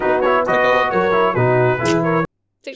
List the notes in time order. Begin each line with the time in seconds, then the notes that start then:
0.00 B3 D#4 F#4 B4
0.21 E4 C#5
0.45 F#4 B4 D#5
0.90 F#3 A#4 C#5
1.11 E4
1.33 B2 D#4 F#4 B4
1.78 E3 E4 G#4
2.03 A#4 C#5